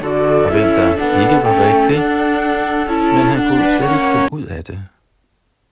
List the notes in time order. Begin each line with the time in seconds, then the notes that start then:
0.00 D3 F#4 A4 D5
0.49 C#4 E4 E5
0.95 B3 D4 F#5
1.43 A3 C#4 G5
1.92 D4 F#5
2.87 C#4 E4 A5
3.33 D4 F#5
3.59 B4
3.81 A#3 C#4 C#5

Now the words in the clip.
og hvem der ikke var rigtig, men han kunne slet ikke finde ud af det.